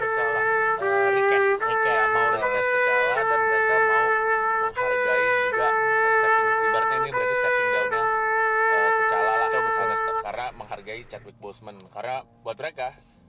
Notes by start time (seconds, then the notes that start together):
0.00 A4
0.81 G4
1.60 A4
2.41 B4
3.15 A4
4.76 B4
5.52 A4
7.12 B4
7.91 A4